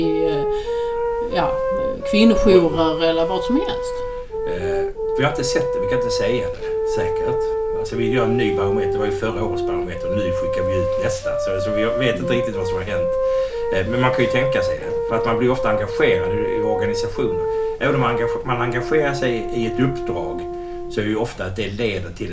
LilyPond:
\new Staff \with { instrumentName = "horn" } { \time 4/4 \tempo 4 = 91 gis'4 ais'4 c''4 cis''4 | b'2~ b'8 a'8 g'8 a'8 | b'2 a'2 | g'2 f'4 c''4~ |
c''4 d''4. c''8 ais'8 c''8~ | c''8 ais'8 c''4. ais'4 c''8 | ais'2 a'4 ais'4 | f'1 | }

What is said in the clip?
i eh, ja, kvinnojourer eller vad som helst? Eh, vi har inte sett det, vi kan inte säga det säkert. Alltså vi gör en ny barometer, det var ju förra årets barometer, nu skickar vi ut nästa. Så, så vi vet inte riktigt vad som har hänt. Eh, men man kan ju tänka sig det, för att man blir ofta engagerad i, organisationer. Även om man, engage, man engagerar sig i ett uppdrag så är ju ofta att det leder till